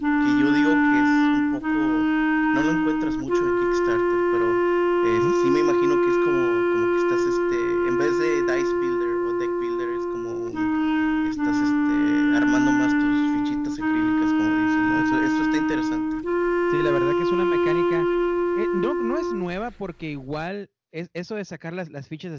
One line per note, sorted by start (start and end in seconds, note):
0.00 1.60 D4
1.60 3.22 D#4
3.28 10.53 F4
10.53 11.34 D#4
11.35 13.78 D4
13.78 16.21 D#4
16.23 19.47 F4